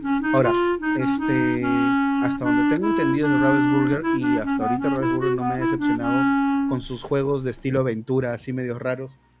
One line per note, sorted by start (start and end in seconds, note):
0.00 0.20 C#4
0.20 0.40 D#4
0.41 0.78 F4
0.78 0.98 D#4
0.98 1.17 C#4
1.17 1.57 D#4
1.59 2.39 C#4
2.41 2.78 D4
2.78 3.18 E4
3.18 3.98 D4
4.00 4.19 E4
4.19 4.39 D4
4.42 4.58 C#4
4.58 4.77 B3
4.77 4.97 C#4
4.99 5.18 E4
5.18 5.37 F#4
5.37 5.57 B3
5.57 5.77 E4
5.77 5.97 D4
5.99 6.79 C#4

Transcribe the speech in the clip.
Ahora, este, hasta donde tengo entendido es de Ravensburger y hasta ahorita Ravensburger no me ha decepcionado con sus juegos de estilo aventura, así medios raros,